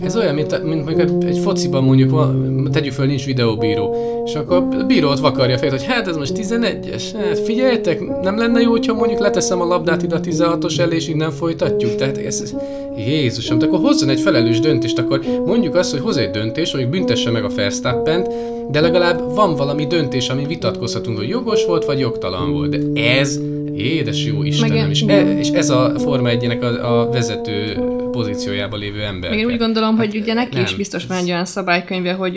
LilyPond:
\new Staff \with { instrumentName = "tuba" } { \time 4/4 \tempo 4 = 67 fis4 f4 c4 cis4 | ais4 c'4 cis'4 fis4 | gis4 cis'8 c'8 ais4 f8 dis8 | cis4 gis4 cis'4 dis'4 |
e'4 b4 cis'4 b4 | ais4 b2 fis4 | a4 d2. | d'4 b4 ais4 b4 | }